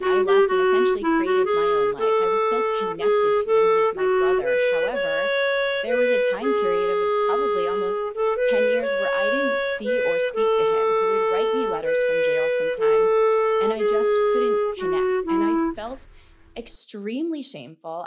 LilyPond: \new Staff \with { instrumentName = "clarinet" } { \time 4/4 \tempo 4 = 122 fis'8 g'8 fis'4 e'8 fis'8 gis'4 | a'2 gis'4 a'4 | fis'4 b'4 cis''2 | b'4 gis'2.~ |
gis'8 a'8 b'4 cis''2 | b'4 a'2. | b'2 a'2 | gis'2 fis'4 e'4 | }